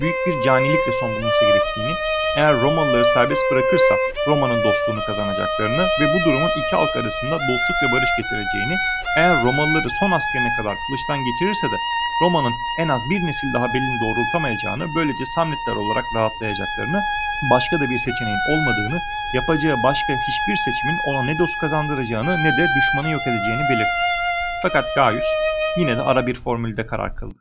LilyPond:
\new Staff \with { instrumentName = "violin" } { \time 4/4 \tempo 4 = 73 c''4. d''8 dis''4 d''4 | c''4 d''4 dis''2~ | dis''4 f''4 fis''4 f''8 fis''8 | gis''4 ais''2. |
gis''2 ais''2 | gis''2 fis''4 gis''4~ | gis''2. g''4 | f''2 dis''2 | }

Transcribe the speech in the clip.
büyük bir canilikle son bulması gerektiğini, eğer Romalıları serbest bırakırsa Roma'nın dostluğunu kazanacaklarını ve bu durumun iki halk arasında dostluk ve barış getireceğini, eğer Romalıları son askerine kadar kılıçtan geçirirse de Roma'nın en az bir nesil daha belini doğrultamayacağını, böylece Samnitler olarak rahatlayacaklarını, başka da bir seçeneğin olmadığını, yapacağı başka hiçbir seçimin ona ne dost kazandıracağını ne de düşmanı yok edeceğini belirtti. Fakat Gaius yine de ara bir formülde karar kıldı.